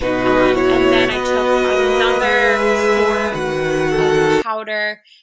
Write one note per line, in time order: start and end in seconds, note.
0.00 1.11 B2
0.00 0.54 D#4
0.00 1.12 F#4
0.00 0.55 B4
0.54 1.09 E4
0.54 1.10 C#5
1.10 1.66 B3
1.10 2.21 F#4
1.10 3.90 B4
1.10 2.20 D#5
1.66 2.20 A#3
2.20 3.31 G#3
2.20 3.33 G#4
2.20 3.31 E5
3.34 4.42 D#3
3.34 4.42 F#4
3.34 4.42 F#5
3.90 4.42 A4